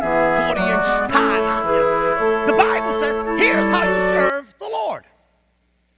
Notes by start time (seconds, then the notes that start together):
0.00 E3 B3 G#4 E5
0.54 F#3 A3 F#4 D5
0.81 G#3 B3
1.08 A3 C#4 E4 C#5
1.34 A4
1.62 E3 G#4 B4
2.15 A3 A4 C#5
3.25 E4 A4
3.52 G3
3.81 F#3 F#4 D5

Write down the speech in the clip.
40 inch tie knot. You know. The Bible says, here's how you serve the Lord